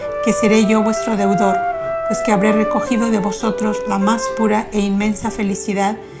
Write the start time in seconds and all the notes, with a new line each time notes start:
0.00 D5
0.58 E5
1.15 F5
1.72 E5
2.29 D5
2.85 C5
3.10 A4
3.41 B4
4.00 C5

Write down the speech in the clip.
que seré yo vuestro deudor, pues que habré recogido de vosotros la más pura e inmensa felicidad